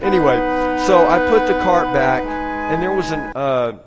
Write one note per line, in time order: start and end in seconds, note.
0.00 2.22 B3
0.00 3.32 D#4
0.00 3.32 B4
0.00 2.24 F#5
2.23 3.32 G#3
2.23 3.32 G#5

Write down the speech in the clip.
Anyway, so I put the cart back, and there was uh,